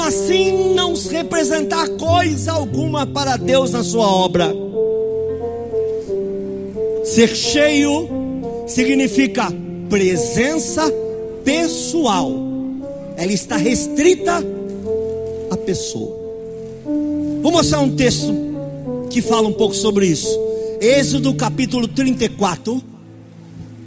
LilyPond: \new Staff \with { instrumentName = "tuba" } { \time 4/4 \tempo 4 = 89 g4. fis8 g4 g,4 | c4 f4. g8 a4 | ais8 a8 g4 a4 ais4 | c'8 ais8 a8 g8 f4 ais4 |
a4 b4 c'4 cis'4 | d'4 g4 a2~ | a4 d'4 d4 d'8 cis'8 | b8 a8 g4 a4 d4 | }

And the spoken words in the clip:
assim não representar coisa alguma para Deus na sua obra. Ser cheio significa presença pessoal. Ela está restrita a pessoa. Vou mostrar um texto que fala um pouco sobre isso. Êxodo capítulo 34,